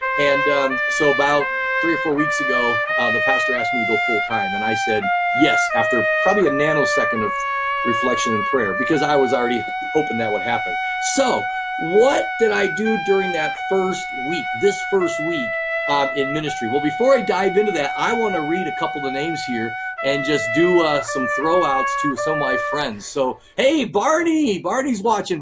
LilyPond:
\new Staff \with { instrumentName = "trumpet" } { \time 4/4 \tempo 4 = 84 c''4 d''4 c''4 d''4 | dis''4 f''4 g''4 f''4 | dis''4 d''4 cis''2 | d''8 fis''2.~ fis''8~ |
fis''2 g''4 fis''4~ | fis''4 e''2 fis''4~ | fis''1 | e''4. d''8 cis''4 d''4 | }